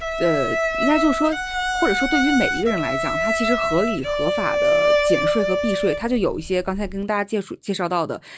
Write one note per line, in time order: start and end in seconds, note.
0.00 1.31 E5
1.31 2.65 F#5
2.65 3.98 E5
4.03 6.03 D5